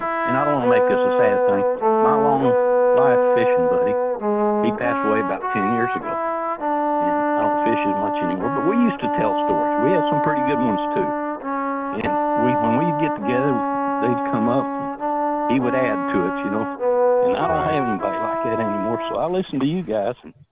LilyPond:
\new Staff \with { instrumentName = "trombone" } { \time 4/4 \tempo 4 = 100 e'4 b2 a4 | b2. gis4 | cis'4 fis'4 e'4 d'4~ | d'2 cis'4 d'4~ |
d'2. cis'4 | d'2 cis'2~ | cis'4 d'4 cis'2 | b4 fis'4 e'2 | }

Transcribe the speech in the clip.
and I don't want to make this a sad thing. My long life fishing buddy, he passed away about ten years ago, and I don't fish as much anymore. But we used to tell stories. We had some pretty good ones too, and we when we get together, they'd come up. He would add to it, you know. And I don't Right. have anybody like that anymore. So I listen to you guys, and